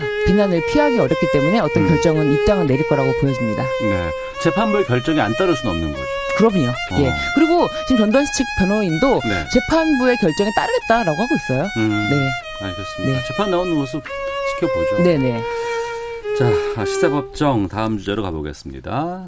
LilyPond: \new Staff \with { instrumentName = "violin" } { \time 4/4 \tempo 4 = 111 gis'4 ais'4 c''4 ais'4 | gis'4 ais'4 c''2 | cis''4 dis''2 cis''4 | dis''8 f''16 fis''16 f''4 dis''4 gis''4~ |
gis''8 fis''8 f''8 fis''8 gis''4 ais''4 | gis''4. fis''8 f''4 dis''4~ | dis''2 cis''4 c''4 | ais'2 gis'4 g'4 | }